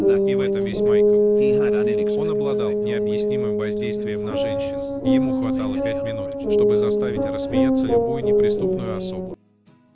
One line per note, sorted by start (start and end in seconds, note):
0.00 0.71 G3
0.74 4.30 G#3
4.30 5.01 C#4
5.04 5.74 C4
5.74 6.44 C#4
6.44 7.15 G#3
7.15 7.51 C#4
7.52 7.88 C4
7.89 8.21 A#3
8.21 8.57 G#3
8.59 9.31 F#3